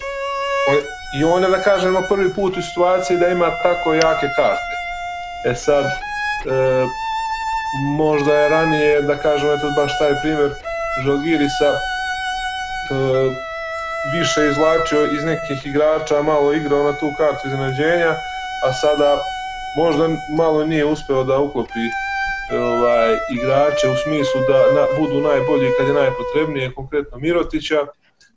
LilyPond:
\new Staff \with { instrumentName = "violin" } { \time 4/4 \tempo 4 = 72 cis''4 fis''2 f''4~ | f''2~ f''8. fis''8 gis''8 a''16~ | a''4.~ a''16 gis''4 fis''4~ fis''16~ | fis''8. e''8 fis''2~ fis''8 e''16~ |
e''2~ e''8. fis''4~ fis''16~ | fis''1~ | fis''2 g''4 e''4 | d''4 c''4 b'2 | }